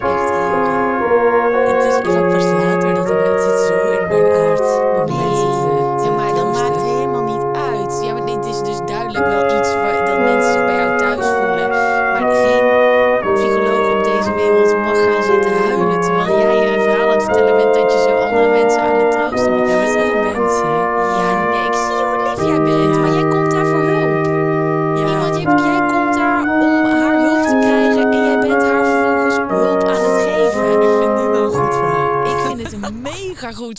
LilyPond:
<<
  \new Staff \with { instrumentName = "trumpet" } { \time 4/4 \tempo 4 = 59 cis''2. dis''4~ | dis''4 cis''2.~ | cis''4 f''2 fis''8 f''8 | dis''4 cis''4 c''4. cis''8 |
dis''4 f''2 dis''4 | d''2 dis''2~ | dis''4 f''4 fis''4 gis''8 fis''8 | f''4 dis''2 cis''4 | }
  \new Staff \with { instrumentName = "horn" } { \time 4/4 gis'4 ais'8 c''8 cis''2 | c''4 gis'2.~ | gis'4 cis''2. | b'4 ais'4 gis'2 |
ais'4 c''4 ais'4 fis'8 gis'8 | ais'1~ | ais'2. gis'4~ | gis'4 ais'4 gis'2 | }
  \new Staff \with { instrumentName = "trombone" } { \time 4/4 f'4. fis'8 gis'4 ais'4 | gis'8 fis'8 f'2.~ | f'4 gis'2 fis'4~ | fis'4 dis'2 f'4 |
dis'2 d'4 dis'4 | f'2 g'2~ | g'4 f'4 dis'2 | cis'4. c'16 ais16 c'4 f'4 | }
  \new Staff \with { instrumentName = "tuba" } { \time 4/4 cis'8 c'8 ais4 f4 fis4 | gis4 cis2.~ | cis4 cis'4 b4 ais4 | b4 g4 gis4 g8 f8 |
g4 a4 ais4 b4 | ais2 dis2~ | dis4 d'4 dis'4 c'4 | cis'4 fis4 gis4 cis4 | }
>>